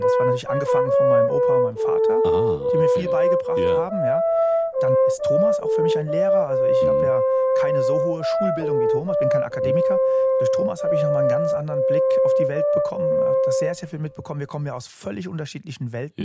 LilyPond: \new Staff \with { instrumentName = "horn" } { \time 4/4 \tempo 4 = 139 b'4 cis''8 b'8 cis''4 b'4 | a'2 b'4 c''4 | b'4 e''2 c''4 | d''4 a'4 d''4 c''4~ |
c''2. e''4 | a'4 d''4 c''2~ | c''4 d''2 c''4~ | c''4 d''4 c''2 | }